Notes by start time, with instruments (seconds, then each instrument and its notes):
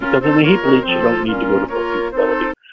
0.00 bassoon C#4, clarinet C#4, oboe F4, flute A#4
0.19 bassoon C4, clarinet D#4, oboe A4, flute C5
0.42 bassoon A#3, clarinet F4, oboe A#4, flute C#5
0.61 bassoon D#3, clarinet F#4
0.81 bassoon F3, clarinet C4, oboe A4, flute C5
1.08 clarinet F4
1.26 bassoon A#2, clarinet C#4, oboe F4, flute A#4
1.68 bassoon A#3, clarinet F4, oboe A#4, flute C#5
2.11 bassoon C4, clarinet D#4, oboe A4, flute C5